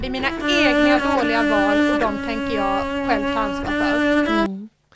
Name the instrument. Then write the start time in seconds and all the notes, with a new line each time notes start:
cello
0.00 F#4
0.22 E4
0.41 D4
0.99 C#4
1.20 D4
2.04 C#4
3.66 D4
4.26 E4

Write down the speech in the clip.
Det är mina egna dåliga val och de tänker jag själv ta ansvar för. Mm.